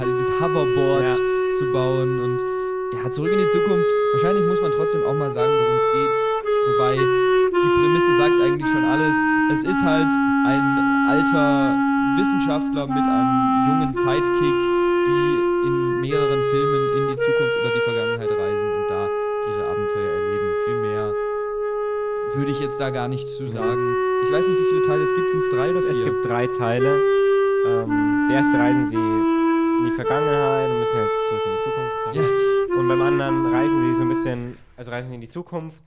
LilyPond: \new Staff \with { instrumentName = "clarinet" } { \time 4/4 \tempo 4 = 56 fis'2. gis'4~ | gis'4 a'4 gis'8 fis'8 f'4 | dis'4 cis'2. | c'4 f'2 gis'4 |
ais'4 gis'2.~ | gis'2 fis'2~ | fis'4 g'4 d'4 e'4 | a'2 g'8 f'8 e'4 | }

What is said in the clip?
dieses Hoverboard Ja. zu bauen. Und ja, zurück in die Zukunft. Wahrscheinlich muss man trotzdem auch mal sagen, worum es geht. Wobei die Prämisse sagt eigentlich schon alles. Es ist halt ein alter Wissenschaftler mit einem jungen Sidekick, die in mehreren Filmen in die Zukunft oder die Vergangenheit reisen und da ihre Abenteuer erleben. Viel mehr würde ich jetzt da gar nicht zu Nee. sagen. Ich weiß nicht, wie viele Teile es gibt. Sind es drei oder vier? Es gibt drei Teile. Ähm, der erste reisen sie in die Vergangenheit und müssen halt zurück in die Zukunft. Ja. Und beim anderen reisen sie so ein bisschen, also reisen sie in die Zukunft.